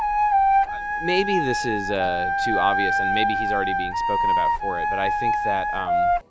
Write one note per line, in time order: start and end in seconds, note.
0.00 0.32 G#5
0.32 0.65 G5
0.66 1.96 G#5
1.98 3.91 G5
3.91 4.57 A#5
4.59 5.85 G#5
5.85 6.18 F5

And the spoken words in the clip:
maybe this is uh, too obvious, and maybe he's already being spoken about for it. But I think that um,